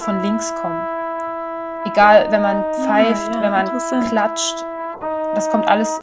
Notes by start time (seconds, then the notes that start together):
0.00 E4
2.02 D#4
2.98 E4
5.01 D#4